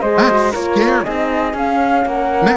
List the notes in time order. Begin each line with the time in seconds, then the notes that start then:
0.00 G#3 G#4 C5 D#5
0.28 F#4
0.51 A#3 F4 A#4 C#5
1.03 C4 D#4 G#4 D#5
1.53 C#4 F5
2.05 A#3 A#4 F#5